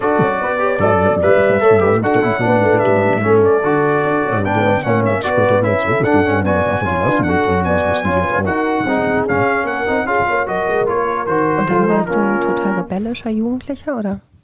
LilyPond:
<<
  \new Staff \with { instrumentName = "trumpet" } { \time 4/4 \tempo 4 = 149 d''2. e''4~ | e''4 fis''2 e''4~ | e''8 d''2~ d''8 g''4 | fis''8 e''8 d''4 e''4 fis''4 |
gis''2 fis''4 gis''4~ | gis''4 fis''2 f''4 | fis''4 f''4 dis''4 cis''4 | c''2 ais'2 | }
  \new Staff \with { instrumentName = "horn" } { \time 4/4 a'4 b'8 cis''8 d''2 | cis''8 b'8 a'4 b'2 | a'2. b'4 | cis''4 b'4. a'4. |
d''4 cis''8 b'8 a'4 d''4 | cis''8 b'8 ais'4 gis'2 | ais'4 gis'8 cis''8 ais'2~ | ais'4 a'4 f'2 | }
  \new Staff \with { instrumentName = "trombone" } { \time 4/4 fis'4. g'8 a'4 b'4 | a'8 g'8 fis'8 e'8 d'2 | cis'4 fis'2 d'4 | cis'4 fis'4 e'4 d'8 cis'8 |
fis'4 f'4 fis'2 | f'4 fis'4 dis'4 cis'4~ | cis'8 dis'8 f'4 fis'4 f'4 | fis'4 f'8 dis'8 cis'2 | }
  \new Staff \with { instrumentName = "tuba" } { \time 4/4 d'8 cis'8 b4 fis4 g4 | a4 d'8 cis'8 b8 a8 g4 | a4 d4 d'8 cis'8 b4 | ais4 b4 cis'4 d'4 |
b4 cis'8 d'4 cis'8 b4 | cis'4 dis'4 c'4 cis'4 | ais8 c'8 cis'8 ais8 fis8 gis8 ais4 | dis4 f4 ais2 | }
>>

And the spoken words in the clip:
mhm. klar, sie hätten mich erstmal aufs Gymnasium stecken können und ich hätte dann irgendwie äh, wäre dann zwei Monate später wieder zurückgestuft worden, weil ich einfach die Leistung nicht bringe. Und das wussten die jetzt auch letztendlich. Ja. Ne? Klar. Und dann warst du ein total rebellischer Jugendlicher, oder?